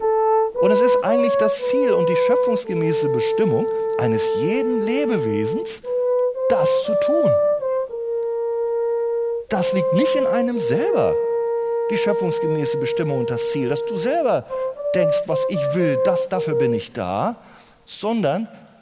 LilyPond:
\new Staff \with { instrumentName = "horn" } { \time 4/4 \tempo 4 = 114 a'4 b'4 cis''4 b'4~ | b'4 a'2.~ | a'2. b'4 | c''4 d''4. c''8 ais'4~ |
ais'2 c''2 | ais'1~ | ais'2.~ ais'8 c''8 | d''4 c''8 d''8 c''4 ais'4 | }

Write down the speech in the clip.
Und es ist eigentlich das Ziel und die schöpfungsgemäße Bestimmung eines jeden Lebewesens, das zu tun. Das liegt nicht in einem selber, die schöpfungsgemäße Bestimmung und das Ziel, dass du selber denkst, was ich will, das, dafür bin ich da, sondern